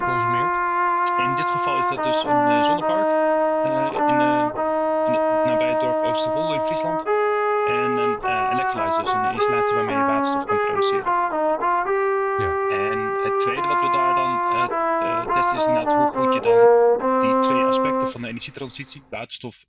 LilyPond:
\new Staff \with { instrumentName = "trombone" } { \time 4/4 \tempo 4 = 106 f'2.~ f'8 dis'8 | d'4 dis'2 d'4 | dis'1~ | dis'8 gis'2 fis'4 e'8 |
fis'8 gis'4 cis'4 gis'8 g'8 f'8 | dis'8 f'8 g'2. | f'2 e'4 f'8 dis'8 | d'8 c'8 ais4 c'2 | }